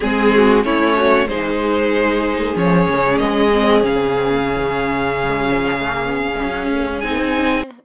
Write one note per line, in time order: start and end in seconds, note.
0.00 0.64 G#3
0.00 0.63 C4
0.00 0.63 G#4
0.00 0.32 G#4
0.35 0.65 F#4
0.63 1.25 A3
0.63 1.27 C#4
0.63 0.96 E4
0.63 1.28 C#5
0.96 1.28 F#4
1.25 2.53 G#3
1.25 2.55 D#4
1.25 7.64 G#4
1.25 2.55 C5
2.55 2.87 F3
2.55 3.51 C#4
2.55 3.18 C#5
2.88 3.20 C#3
3.18 3.83 G#3
3.18 3.82 D#5
3.52 3.83 C4
3.83 6.38 C#3
3.83 7.02 C#4
3.83 6.99 F5
6.39 7.03 C#4
6.99 7.64 C4
6.99 7.64 D#4
6.99 7.63 G#5